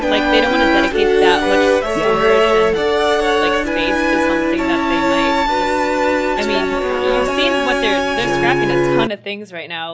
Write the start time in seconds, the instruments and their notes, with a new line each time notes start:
0.00 cello B3, viola D4, violin B4 G5
0.44 cello C#4
0.50 viola E4
0.90 cello D4, viola F#4, violin A4 F#5
1.40 viola G4, violin B4
1.81 cello A3, viola A4, violin C#5 E5
2.73 cello D4, violin D5 F#5
3.19 violin C#5
3.63 viola E4, violin B4 G#5
4.57 cello C#4, violin C#5 A5
5.46 cello D4, viola F#4, violin B4
6.36 cello C#4, violin C#5
6.82 cello B3
7.26 cello C#4, violin G#5
8.18 cello C#3, viola F4
8.64 violin B4